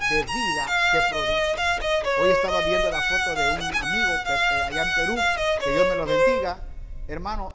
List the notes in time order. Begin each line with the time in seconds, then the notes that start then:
0.00 G#5
0.27 A#5
0.67 F5
1.12 D#5
1.57 F5
1.81 D#5
2.04 C#5
2.48 D#5
2.91 F#5
3.35 F5
3.60 F#5
3.73 G#5
3.81 F#5
4.25 F5
4.71 F#5
5.16 F5
5.36 D#5
5.60 C#5
6.06 C5